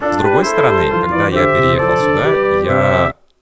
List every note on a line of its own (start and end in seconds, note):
0.00 0.42 D4
0.00 0.44 D4
0.00 0.21 F4
0.00 0.23 A4
0.21 0.42 G4
0.21 0.41 B4
0.41 0.66 A3
0.41 0.86 E4
0.41 1.09 A4
0.41 1.08 C5
0.66 0.89 G3
0.90 1.10 F3
0.90 1.31 F4
1.10 1.30 E3
1.10 1.31 B4
1.10 1.32 D5
1.30 1.53 D3
1.30 1.76 G4
1.30 2.20 C5
1.30 1.77 E5
1.57 1.79 C3
1.77 1.99 F3
1.77 2.22 A4
1.77 2.66 D5
1.99 2.21 D3
2.22 2.67 G3
2.22 3.11 G4
2.22 2.63 B4
2.63 3.12 C3
2.63 3.07 C5
2.63 3.12 E5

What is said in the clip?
С другой стороны, когда я переехал сюда, я...